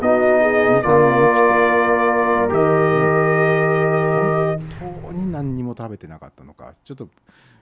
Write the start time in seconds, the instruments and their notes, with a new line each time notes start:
0.00 tuba B3, trombone D#4, horn F#4, trumpet D#5
0.41 horn G#4
0.82 tuba A#3, trombone F4, horn A#4, trumpet D5
2.49 tuba D#3, trombone G4, trumpet D#5